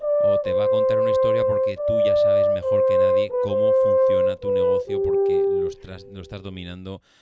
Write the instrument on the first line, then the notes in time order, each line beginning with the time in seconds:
horn
0.00 D5
0.44 C5
1.76 D5
2.61 C5
3.29 B4
3.48 C5
4.41 B4
4.87 G4